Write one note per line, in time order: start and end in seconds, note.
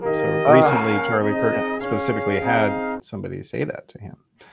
0.00 0.61 D#3
0.00 0.60 A#3
0.00 0.62 G4
0.00 0.61 D#5
0.61 1.20 A#3
0.61 1.19 C#4
0.61 1.20 A#4
0.61 1.21 F5
1.19 1.80 C4
1.19 1.79 D#4
1.19 3.00 G#4
1.19 1.79 D#5
1.79 2.41 C#4
1.79 2.99 F5
2.41 3.00 C4
2.41 3.00 D#4